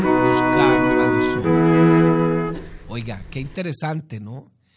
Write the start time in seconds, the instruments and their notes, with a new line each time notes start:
0.00 cello B2, saxophone D#4, violin F#4, trumpet B4
1.40 cello E3, saxophone B3, violin E4, trumpet G#4